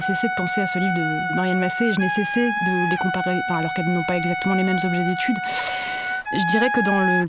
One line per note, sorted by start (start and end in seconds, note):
0.00 1.98 F#5
1.98 2.97 G#5
2.97 6.22 F#5
6.24 7.24 G#5